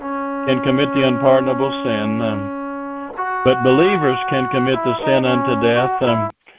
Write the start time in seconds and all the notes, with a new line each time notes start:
0.00 C#4
3.17 F#4
4.72 E4
5.02 D#4
5.24 C#4
5.75 F#4
6.05 E4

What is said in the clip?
can commit the unpardonable sin, um, but believers can commit the sin unto death. Um,